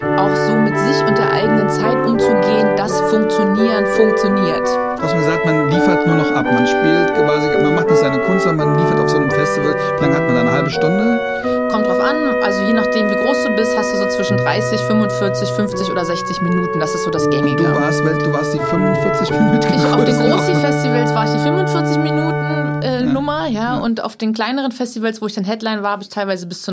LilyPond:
<<
  \new Staff \with { instrumentName = "trumpet" } { \time 4/4 \tempo 4 = 84 a'2. g'4 | d''2. e''4 | fis''4 g''4 fis''4 e''4 | d''2 e''4 fis''4 |
dis''1~ | dis''2 cis''2 | d''2 e''4 fis''4~ | fis''1 | }
  \new Staff \with { instrumentName = "horn" } { \time 4/4 fis'4 g'4 fis'4 d'4 | a'4 b'2 a'4~ | a'4 g'4 a'4. g'8 | fis'4 b'2 cis''4 |
b'1~ | b'2. a'4~ | a'1~ | a'1 | }
  \new Staff \with { instrumentName = "trombone" } { \time 4/4 d'4 e'4 d'8 c'8 b4 | d'4 g'4. fis'8 e'4 | d'8 cis'8 d'2 cis'4 | a4 g'2 fis'4~ |
fis'1~ | fis'1~ | fis'2 e'4 d'4~ | d'1 | }
  \new Staff \with { instrumentName = "tuba" } { \time 4/4 d4. cis8 d4 g4 | fis4 g8 a8 b4 cis'4 | d'4 b4 a8 g8 a4 | d4 g8 fis8 e4 ais4 |
b1 | b,2 fis2 | d2 cis16 d16 cis8 d4~ | d1 | }
>>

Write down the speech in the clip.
auch so mit sich und der eigenen Zeit umzugehen, dass Funktionieren funktioniert. Du hast mir gesagt, man liefert nur noch ab. Man spielt quasi, man macht nicht seine Kunst, sondern man liefert auf so einem Festival. Wie lange hat man da? Eine halbe Stunde? Kommt drauf an. Also je nachdem, wie groß du bist, hast du so zwischen 30, 45, 50 oder 60 Minuten. Das ist so das Gängige. Und du warst, du warst die 45 Minuten. Ich, auf den Großi-Festivals war ich die 45 Minuten äh, ja. Nummer, ja. ja. Und auf den kleineren Festivals, wo ich dann Headline war, habe ich teilweise bis zu